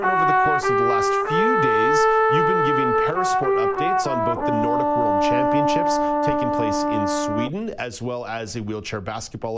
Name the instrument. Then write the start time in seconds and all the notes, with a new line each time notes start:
trombone
0.02 F#4
0.62 G4
1.25 A4
3.15 F#4
3.43 G4
3.76 F#4
4.05 E4
4.39 D4